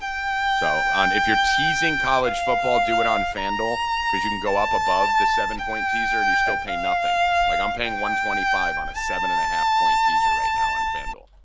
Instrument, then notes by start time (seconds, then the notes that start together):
violin
0.00 G5
2.23 F5
3.36 A#5
4.46 A5
5.58 G5
6.66 F5
7.83 G5
8.94 A5